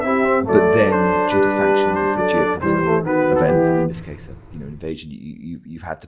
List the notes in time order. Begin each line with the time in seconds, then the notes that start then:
0.00 C4 E4 G4 E5
0.23 C4
0.43 F#3 A3 A4 D5
0.87 D4 C5
1.30 G3 G4 B4
1.95 C5
2.16 F#3 A4 D5
2.60 E3 G3 G4 C5
2.83 A3
3.02 D#3 B3 F#4 B4
3.35 A4
3.47 E3 E4 G4